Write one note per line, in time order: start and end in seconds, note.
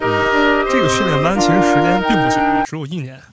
0.00 0.32 D#4
0.00 1.34 G4
0.00 0.65 A#4
0.00 1.33 D#5
0.32 0.65 D4
0.65 1.33 C4
0.65 1.32 C5
1.34 1.98 D4
1.34 2.01 F4
1.34 2.65 A#4
1.34 2.01 F5
1.98 2.65 D#4
1.98 2.31 D#4
1.98 2.65 G5
2.31 2.64 D4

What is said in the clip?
嗯这个训练班其实时间并不久啊，只有一年。